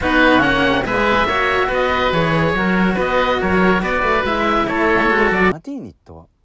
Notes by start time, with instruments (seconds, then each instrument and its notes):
0.00 cello B3 D#4, oboe F#4 B4
0.40 cello A#3 C#4, oboe F#5
0.84 cello G#3 G#4, oboe B4 E5
1.24 cello A#3 F#4, oboe C#5
1.67 cello B3, oboe B4 D#5
2.12 cello E3 G#4, oboe C#5
2.53 cello F#3 F#4, oboe A#4
2.94 cello B3, oboe B4 D#5
3.41 cello F#3, oboe A#4 C#5
3.82 cello B3, oboe B4 D5
4.02 cello A3
4.23 cello G#3 E4, oboe E5
4.67 cello A3, oboe A4 C#5
5.10 cello G#3 F#4
5.31 cello F#3, oboe D5